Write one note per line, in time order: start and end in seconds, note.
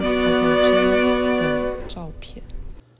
0.00 1.78 B3
0.00 1.79 B3
0.00 1.80 F#4
0.00 1.76 D5